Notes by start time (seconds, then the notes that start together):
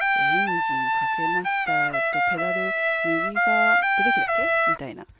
0.00 G5
0.46 A5
1.44 G5
1.66 F5
1.92 E5
2.13 F5
2.37 E5
3.35 F5
3.82 G5
4.27 E5